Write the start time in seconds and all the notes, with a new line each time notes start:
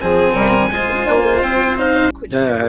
0.00 F3 C4 G#4 G#5
0.33 G3 A#4
0.71 G#3 F4 C5
1.08 A#3
1.41 C4 G5
1.76 D#4 F5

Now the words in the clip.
da mulher, uhum. né? Nunca é o homem que paparicou demais, é.